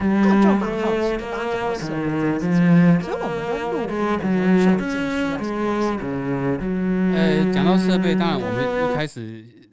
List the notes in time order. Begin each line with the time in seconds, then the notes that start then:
0.00 G3
0.60 A3
1.19 A#3
1.81 D#3
2.41 F3
3.00 A#3
3.88 G#3
4.22 F#3
4.79 C#4
5.39 G#3
6.00 C#3
6.59 F#3
8.39 B3